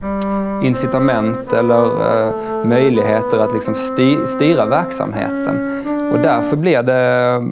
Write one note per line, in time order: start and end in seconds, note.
0.01 0.71 G3
0.71 1.44 C4
1.46 2.19 B3
2.19 2.92 A3
2.93 3.63 B3
3.63 5.10 C4
5.14 5.83 C#4
5.83 6.57 D4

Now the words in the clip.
incitament eller eh, möjligheter att liksom styr, styra verksamheten. Och därför blir det